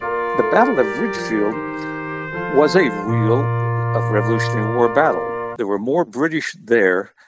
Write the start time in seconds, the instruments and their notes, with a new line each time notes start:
0.00 tuba A#3, trombone F4, horn A#4, trumpet D5
0.39 tuba A3
0.75 tuba G3, trombone G4
1.15 tuba F3
1.51 tuba D#3, trumpet C5
2.32 tuba F3, trombone F4, horn A4
3.06 tuba A#2, horn A#4, trumpet D5
4.81 tuba A#3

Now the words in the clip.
The Battle of Ridgefield was a real a Revolutionary War battle. There were more British there